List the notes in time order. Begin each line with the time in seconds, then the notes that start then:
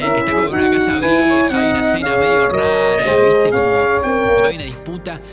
0.00 C#4 E4 A#4 E5
0.27 G#4
0.49 D#4 F#4 F#5
0.98 E4 B4 G#5
1.27 C#5
1.49 C4 D#4 D#5 F#5
1.98 C#4 G#4 C#5 F5
2.50 F#3 A#4 D#5
3.03 G#3 G#4 C5
3.51 C#4 C#5 F5
4.02 C4 A#4 G5
4.27 A#3